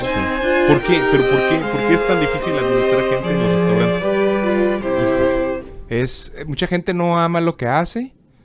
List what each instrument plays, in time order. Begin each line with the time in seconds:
0.00 cello C4, viola D#4, violin C5 G#5
0.41 cello D4, viola F4
0.79 cello D#4, viola G4, violin A#4 G5
1.19 cello C4, violin D#5
1.58 cello G#3, viola G#4, violin C5 F5
2.00 cello A#3
2.40 cello C4, viola G4, violin D#5
3.21 cello F3, viola G#4, violin D5
4.00 cello G3, viola G4, violin B4
4.42 viola F4
4.80 cello C3, viola E4, violin G4 C5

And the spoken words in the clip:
Sí. ¿Por qué? ¿Pero por qué? ¿Por qué es tan difícil administrar gente en los restaurantes? Híjole. Es, eh, mucha gente no ama lo que hace.